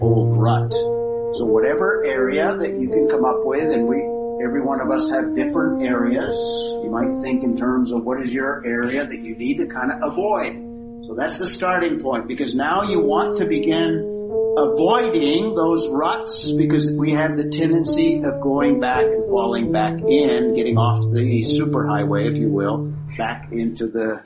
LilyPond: \new Staff \with { instrumentName = "tuba" } { \time 4/4 \tempo 4 = 84 ais,4 ais4 a4 g4 | a4 ais4.~ ais16 dis'8. d'16 c'16~ | c'8. ais4 c'4 ais4~ ais16~ | ais1~ |
ais2 gis2 | a2. d4~ | d4 d'8 cis'8 b8 a8 g8 e8 | a4 a,4 d2 | }